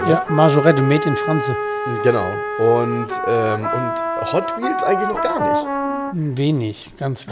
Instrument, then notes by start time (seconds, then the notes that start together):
trombone
0.00 F#4
0.27 G#4
3.08 F#4
3.62 E4
4.62 F#4
5.15 E4
5.37 D4
5.63 C#4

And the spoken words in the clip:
Ne? Ja, Majorette, Made in France. Genau. Und, ähm, und Hot Wheels eigentlich noch gar nicht. Wenig, ganz wenig.